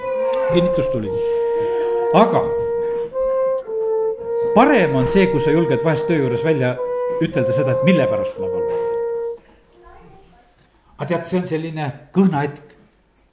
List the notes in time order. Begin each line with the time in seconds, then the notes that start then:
0.00 C5
1.03 A#4
3.11 C5
3.65 A4
4.17 A#4
6.75 B4
7.31 C5
8.35 A#4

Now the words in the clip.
kinnitus tuli. aga parem on see, kui sa julged vahest töö juures välja ütelda seda, et mille pärast ma palvetan. Aga tead, see on selline kõhna hetk.